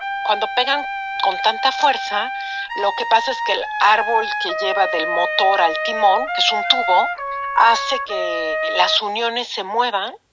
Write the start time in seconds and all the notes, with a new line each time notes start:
0.00 G5
2.69 A#5
3.60 G#5
4.48 D#5
6.26 F5
7.17 C#5
8.08 D#5